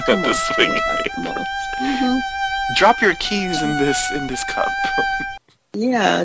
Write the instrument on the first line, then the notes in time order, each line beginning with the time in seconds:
violin
0.00 E5
1.08 G5
3.23 F#5
4.31 G5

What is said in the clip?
Come the on. swingy Come on. Mhm. Drop your keys in this in this cup. Yeah.